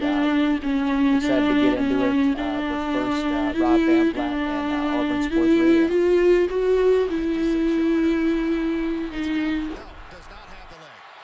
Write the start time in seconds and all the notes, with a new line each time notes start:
0.00 D4
0.63 C#4
1.21 D4
1.76 C#4
2.37 D4
3.54 E4
4.15 D4
5.30 E4
5.89 F4
6.49 F#4
7.09 E4
9.11 D#4